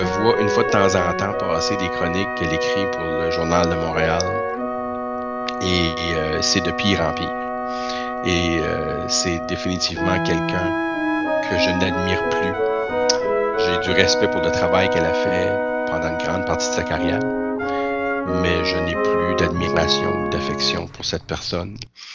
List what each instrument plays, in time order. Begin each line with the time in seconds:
0.00 tuba F#3, trombone F#4, horn A#4, trumpet C#5
0.31 tuba G#3, horn B4
0.64 tuba A#3, horn C#5
0.96 tuba F#3
1.30 tuba B3, trumpet D#5
1.64 horn B4
3.90 tuba A#3, trumpet C#5, horn C#5
4.56 tuba B3, horn B4, trumpet D#5
9.94 tuba E3, trombone E4, trumpet G#5
10.60 tuba E4
10.92 tuba D#4
11.24 tuba C#4, trombone D#4, horn D#5
11.56 tuba C4
11.88 tuba C#4, trombone E4, horn G#4
12.23 tuba B3
12.52 tuba A3, horn C#5, trumpet F#5
12.88 tuba B3, trombone D#4, horn B4
13.20 tuba G#3, trombone E4, trumpet E5
13.52 tuba A3, horn C#5, trumpet F#5
13.85 tuba B3, trombone D#4, horn B4
16.96 tuba C4, horn G#4
17.58 tuba C#4, trombone C#4, trumpet F5
18.25 tuba F#3, horn A#4, trumpet D#5
18.90 tuba G#3, trombone C4, horn G#4
19.24 horn F#4
19.53 tuba C#3, trombone G#3, horn F4, trumpet C#5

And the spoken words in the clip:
vois une fois de temps en temps passer des chroniques qu'elle écrit pour le Journal de Montréal. Et euh, c'est de pire en pire. Et euh, c'est définitivement quelqu'un que je n'admire plus. J'ai du respect pour le travail qu'elle a fait pendant une grande partie de sa carrière, mais je n'ai plus d'admiration ou d'affection pour cette personne.